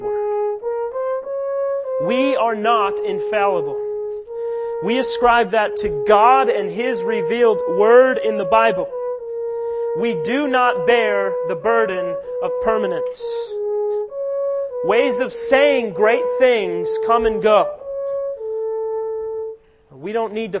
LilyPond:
\new Staff \with { instrumentName = "horn" } { \time 4/4 \tempo 4 = 98 gis'4 ais'8 c''8 cis''4 c''4 | gis'2. ais'4~ | ais'4 gis'2 ais'4 | b'4 cis''4. b'8 ais'4~ |
ais'4 b'2 cis''4 | b'4. ais'8 gis'4 cis''4 | b'4 ais'4 b'4 a'4~ | a'8 d''8 cis''4 a'2 | }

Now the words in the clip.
word. We are not infallible. We ascribe that to God and His revealed Word in the Bible. We do not bear the burden of permanence. Ways of saying great things come and go. We don't need to